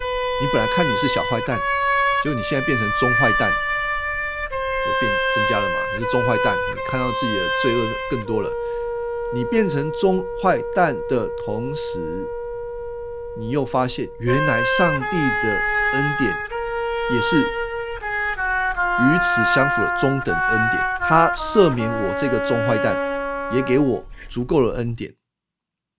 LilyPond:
\new Staff \with { instrumentName = "oboe" } { \time 4/4 \tempo 4 = 80 b'2 cis''4 d''4~ | d''2 c''2 | b'4 c''2 ais'4~ | ais'1~ |
ais'2. c''4 | gis'2 ais'2 | gis'8 fis'8 f'2 fis'4 | f'8 dis'8 cis'2. | }